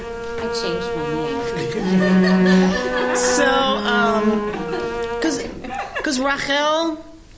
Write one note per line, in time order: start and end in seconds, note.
0.00 1.82 A#3
1.82 2.72 F#3
2.72 3.63 B3
3.65 4.54 G#3
4.54 5.45 A#3